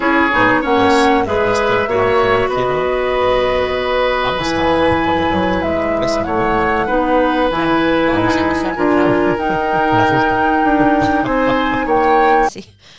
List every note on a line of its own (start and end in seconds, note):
0.00 0.31 C#4
0.00 0.29 E4
0.00 0.61 G#4
0.00 0.63 C#5
0.32 0.63 B3
0.32 0.62 D#4
0.61 1.26 A#3
0.61 1.24 C#4
0.61 1.23 C#5
0.61 1.25 F#5
1.25 1.87 G#3
1.25 1.87 G#4
1.25 1.89 B4
1.25 2.50 E5
1.87 2.48 A#3
1.87 4.38 F#4
1.87 2.49 C#5
2.48 4.35 B3
2.48 6.24 B4
2.48 4.39 D#5
4.37 5.31 E3
4.37 6.87 E4
4.37 5.61 G#5
5.33 5.63 F#3
5.61 6.25 G#3
5.61 6.23 E5
6.23 6.88 A3
6.23 6.86 C#5
6.23 7.48 F#5
6.86 7.50 B3
6.86 7.50 D#4
6.86 8.74 B4
7.50 8.12 E3
7.50 8.75 E4
7.50 9.38 G#5
8.13 8.75 D#4
8.75 9.37 D4
8.75 9.38 F4
8.75 11.24 A#4
9.37 10.62 D#4
9.37 12.49 D#4
9.37 11.24 G5
10.63 11.26 D4
11.24 11.86 C4
11.24 11.86 C5
11.24 11.87 G#5
11.86 12.48 A#3
11.86 12.48 C#5
11.86 12.49 G5